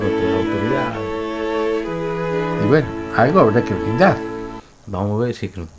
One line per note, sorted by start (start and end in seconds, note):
0.00 0.94 A2
0.00 0.44 C#4
0.00 0.92 E4
0.00 0.45 A4
0.44 0.90 D4
0.44 0.91 B4
0.92 1.87 A3
0.92 2.30 E4
0.92 1.82 A4
0.92 1.84 C#5
1.82 2.77 E3
1.82 2.75 G#4
1.82 2.76 B4
2.30 2.76 D4
2.77 4.60 A2
2.77 4.60 C#4
2.77 4.60 E4
2.77 4.60 A4